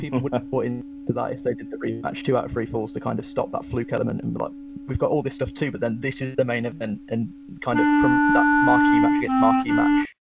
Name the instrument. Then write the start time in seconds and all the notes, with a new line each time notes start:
clarinet
0.00 C#4
7.72 D4
9.24 C4
9.65 D4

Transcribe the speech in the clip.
people would have bought into that if they did the rematch two out of three falls to kind of stop that fluke element and be like, we've got all this stuff too, but then this is the main event and kind of promote that marquee match against marquee match.